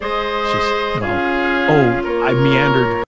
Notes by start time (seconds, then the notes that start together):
0.00 G#3 G#4 C5 D#5
1.00 C#4 F4 G#4 F5
2.03 A#3 A#4 C#5